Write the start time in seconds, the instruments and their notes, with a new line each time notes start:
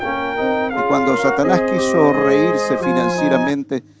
0.00 tuba A#3, trombone C#4, horn A#4, trumpet G5
0.36 tuba C4, trombone D#4
0.69 tuba C#4, horn G#4, trumpet F5
0.76 trombone F4
1.06 horn A#4
1.23 trombone F#4
1.40 tuba C4, trombone G#4, horn C5, trumpet D#5
1.76 trombone G4
2.12 tuba G#3, trombone G#4
2.79 tuba F3, trombone F4, trumpet G#5
3.16 trombone D#4